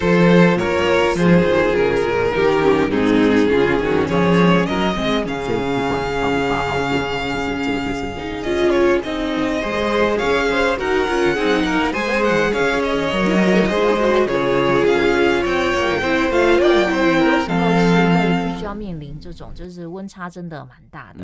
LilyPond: <<
  \new Staff \with { instrumentName = "violin" } { \time 4/4 \tempo 4 = 103 c''4 cis''4 c''4 ais'4~ | ais'4 gis'2 cis''4 | dis''4 f''2.~ | f''2~ f''8 dis''8 cis''8 dis''8~ |
dis''4. f''4 fis''4.~ | fis''8 gis''8 fis''8 f''8 dis''2~ | dis''8 cis''4 f''4 g''4. | f''8 g''4. f''2 | }
  \new Staff \with { instrumentName = "violin" } { \time 4/4 a'4 ais'4 gis'2 | g'4 dis'4 f'8 fis'8 gis'4 | ais'8 gis'2.~ gis'8~ | gis'1~ |
gis'8 c''4 cis''8 c''8 ais'4 gis'8 | ais'8 c''4 cis''2 c''8~ | c''8 gis'2 cis''4 c''8~ | c''8 d''8 c''8 ais'8 a'2 | }
  \new Staff \with { instrumentName = "viola" } { \time 4/4 f'1 | dis'8 cis'8 c'4 cis'2~ | cis'8 c'8 cis'2.~ | cis'2 dis'8 f'4 dis'8~ |
dis'8 gis'2 fis'8 f'8 dis'8~ | dis'8 gis'2 ais'4 gis'8 | fis'8 f'2. e'8 | f'4 e'4 c'2 | }
  \new Staff \with { instrumentName = "cello" } { \time 4/4 f4 ais4 f8 dis8 cis8 ais,8 | dis4 gis,4 cis8 dis8 f4 | fis8 gis8 cis2.~ | cis2~ cis8 cis'4 c'8~ |
c'8 gis4 cis'4 dis'8 cis'8 c'8 | ais8 gis4 cis'4 fis4 gis8~ | gis8 cis4 cis'4 c'8 ais8 c'8 | a8 ais8 c'4 f2 | }
>>